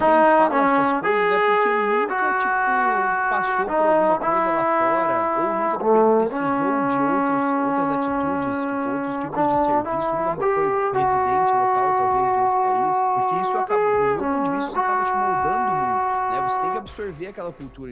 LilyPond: \new Staff \with { instrumentName = "trombone" } { \time 4/4 \tempo 4 = 114 dis'4 cis'4 gis'2 | fis'2. dis'4 | e'2. a4 | cis'1~ |
cis'4.~ cis'16 d'4 e'4 g'16~ | g'8. fis'2.~ fis'16~ | fis'2 gis'4 cis'4 | fis'1 | }